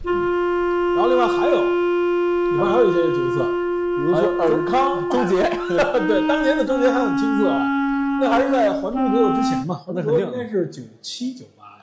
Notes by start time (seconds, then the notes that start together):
0.04 F4
5.95 D#4
6.65 C#4
8.93 C4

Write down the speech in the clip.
嗯，然后另外还有里边还有一些角色，比如说尔康、周杰。对，当年的周杰还很青涩啊，那还是在《还珠格格》之前嘛，《那肯定应该是九七九八呀。